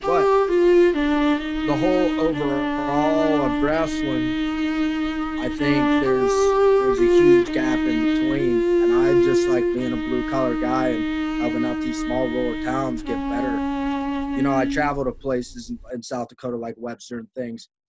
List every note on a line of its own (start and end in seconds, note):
0.02 0.48 G4
0.48 0.94 F4
0.94 1.39 D4
1.39 2.32 D#4
2.33 3.72 D4
3.72 5.58 D#4
5.59 6.04 D4
6.04 6.97 G4
6.97 7.44 F4
7.47 8.38 D#4
8.38 9.78 F4
9.78 13.04 D#4
13.04 14.90 C#4